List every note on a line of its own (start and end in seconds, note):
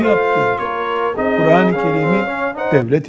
0.00 0.57 A3
0.00 1.14 F4
0.00 0.56 C5
0.00 0.58 F5
0.58 1.15 A#3
0.58 1.14 A#4
0.58 1.14 C#5
1.14 1.72 C4
1.14 1.72 D#4
1.14 2.24 G#4
1.14 1.71 D#5
1.71 2.82 C#4
1.71 2.01 C#4
1.71 2.55 F5
2.01 2.27 C4
2.24 2.54 C#4
2.24 2.52 C#5
2.54 2.82 D#4
2.54 2.82 C5
2.54 2.82 F#5